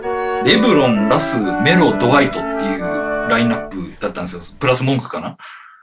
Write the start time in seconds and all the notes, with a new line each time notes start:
0.00 A#3 F#4 C#5 F#5
0.45 B3 B4 D5
0.92 C#4 E4 A4 E5
1.18 G4
1.39 D4 F#4 F#5
1.87 G3 B4 E5
2.32 A3 C#4 A4
2.54 G4
2.77 D3 A3 F#4 D5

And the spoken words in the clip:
レブロン、ラス、メロ、ドワイトっていうラインナップだったんですよ。プラス文句かな？